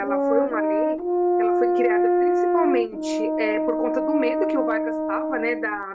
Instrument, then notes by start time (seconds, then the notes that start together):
horn
0.00 C#4
0.48 D#4
0.98 F4
2.92 D#4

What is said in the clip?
Ela foi uma lei, ela foi criada principalmente é, por conta do medo que o Vargas estava, né, da,